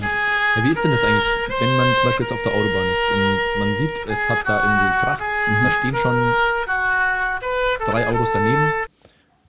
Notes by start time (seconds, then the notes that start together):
0.01 G#4
0.75 A#4
1.49 C5
2.21 A#4
4.07 G#4
4.44 F#4
5.19 G#4
5.93 A#4
6.66 F#4
7.41 B4
7.79 A4
7.94 G#4
8.13 A4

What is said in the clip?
ja, wie ist denn das eigentlich, wenn man zum Beispiel jetzt auf der Autobahn ist und man sieht, es hat da irgendwo gekracht, mhm. da stehen schon drei Autos daneben.